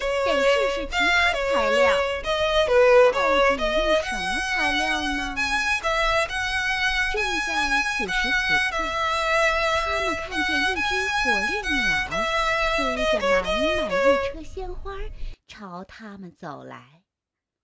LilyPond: \new Staff \with { instrumentName = "violin" } { \time 4/4 \tempo 4 = 134 cis''2 f''4 cis''4~ | cis''4 dis''4 b'4 cis''4 | dis''4 fis''2. | gis''4 e''4 fis''2 |
gis''2 fis''4. e''8~ | e''2. fis''4 | gis''2 fis''4 e''4~ | e''4 dis''8 cis''8 dis''4 cis''4 | }